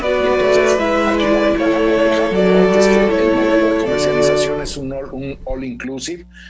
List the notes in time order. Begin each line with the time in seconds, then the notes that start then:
0.00 B3 F#4 B4 D5
0.41 A3
0.78 G#3 E4 E5
1.18 D5
1.57 A3 A4 C#5
2.31 F#3 F#4 D5
2.69 G3
3.09 A3 E4 C#5
3.85 D3 F#4 D5